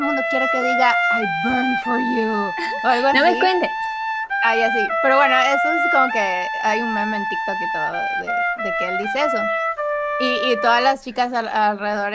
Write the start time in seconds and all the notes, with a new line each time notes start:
0.00 E5
0.61 F5
1.22 G5
1.83 A5
4.29 G5
4.89 E5
5.50 F5
6.08 A5
7.92 G5
8.26 F5
8.57 E5
8.87 F5
9.03 G5
9.19 E5
9.77 D5